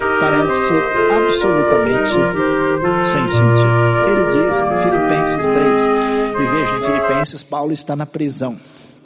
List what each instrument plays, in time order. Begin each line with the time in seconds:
0.00 tuba D#4, clarinet G4, trumpet A#4, flute D#5
0.26 tuba D4
0.47 tuba C4, trumpet C5
0.69 tuba A#3
0.92 tuba A3, clarinet F4
1.39 tuba A#3, trumpet A#4, flute D5
1.67 tuba A3
1.84 tuba G3, flute D#5
1.92 clarinet D#4
2.09 tuba F3, clarinet F4, flute D5
2.33 tuba D#3, clarinet G4, flute C5
2.81 tuba F3, clarinet F4, trumpet A4
3.27 tuba A#2, trumpet A#4, flute D5
3.99 tuba A#3
4.20 tuba G#3
4.47 tuba G3, clarinet A#3
4.69 tuba F3, trumpet G#4
4.91 tuba D#3, trumpet G4, flute D#5
5.37 tuba G#3, clarinet C4, trumpet G#4
6.33 clarinet G#4, trumpet C5
6.79 tuba C#4, trumpet C#5, flute E5
7.02 trumpet C5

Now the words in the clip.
parece absolutamente sem sentido. Ele diz em Filipenses 3, e veja, em Filipenses Paulo está na prisão.